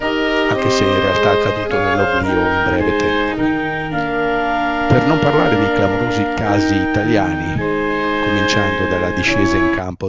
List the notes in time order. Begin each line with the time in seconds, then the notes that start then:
0.00 D#4 G4 A#4 D#5
0.53 C4 C5
1.11 G#3 G#4
1.68 C#4 C#5 F5
1.97 C5
2.22 D#4 A#4 G5
2.78 G#3 C5 G#5
3.37 D#3 A#4 G5
3.90 A#3 D4 F5
6.43 D#4 G5
7.01 D#3
7.56 G#3 C5 G#5
9.25 C#4 E4 C#5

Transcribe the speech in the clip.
anche se in realtà caduto nell'oblio in breve tempo. Per non parlare dei clamorosi casi italiani, cominciando dalla discesa in campo